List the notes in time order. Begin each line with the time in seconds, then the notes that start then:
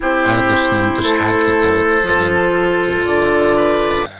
0.00 C4 E4 G4 C5
1.02 A3 A4
2.02 F3 F4
3.05 D3 D5
3.56 B4